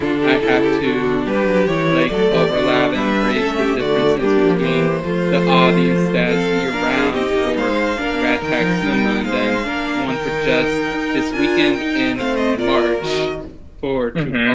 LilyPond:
<<
  \new Staff \with { instrumentName = "violin" } { \time 4/4 \tempo 4 = 143 a'2. b'4 | cis''4 d''2 e''4~ | e''4 d''4 g'4 c''4~ | c''2. f''4~ |
f''4 dis''4 f''2 | g''2 f''2 | g''2. gis''4 | g''4 f''8 dis''8 d''4 dis''4 | }
  \new Staff \with { instrumentName = "violin" } { \time 4/4 f'8 g'8 a'8 g'8 fis'4 g'4~ | g'4 a'8 g'8 fis'4 b'4 | a'8 g'8 fis'4 d'4 g'4 | f'2. a'4 |
ais'8 gis'8 g'4 c''4 ais'4~ | ais'2 c''4 ais'4~ | ais'1~ | ais'4 c''4 ais'2 | }
  \new Staff \with { instrumentName = "viola" } { \time 4/4 d'4 e'4 d'2 | e'4 a4 d'2 | cis'4 a4 ais2 | a2. c'4 |
d'4 dis'2 d'4 | dis'2. d'4 | dis'2. f'4 | dis'4 c'4 f'4 fis'4 | }
  \new Staff \with { instrumentName = "cello" } { \time 4/4 d4 cis4 d4 g8 fis8 | e4 fis8 e8 d4 g4 | a4 d4 g8 f8 e4 | f1 |
ais4 c'8 ais8 gis4 ais4 | dis8 f8 g4 gis4 ais4 | dis2 dis'4 d'4 | dis'4 a4 ais4 dis4 | }
>>